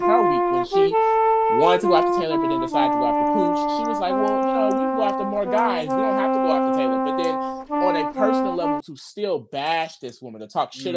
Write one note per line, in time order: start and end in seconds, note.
0.00 0.65 F4
0.70 0.89 G4
0.89 1.79 A4
1.79 2.24 F4
2.26 2.69 E4
2.69 4.04 D4
4.04 5.39 C4
5.42 5.84 B3
5.84 7.64 C4
7.67 8.12 D4
8.13 8.58 C4
8.58 8.80 D4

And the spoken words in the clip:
her week when she wanted to go after Taylor, but then decided to go after Pooch. She was like, well, you know, we can go after more guys. We don't have to go after Taylor. But then on a personal level to still bash this woman, to talk shit mm-hmm.